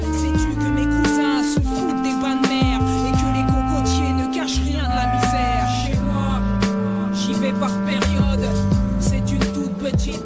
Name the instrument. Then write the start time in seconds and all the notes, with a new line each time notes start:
clarinet
0.00 D#4
0.53 D4
1.61 C4
4.81 B3
5.91 G3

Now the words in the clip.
Sais-tu que mes cousins se foutent des bains de mer? Et que les cocotiers ne cachent rien de la misère? J'y vais par période. C'est une toute petite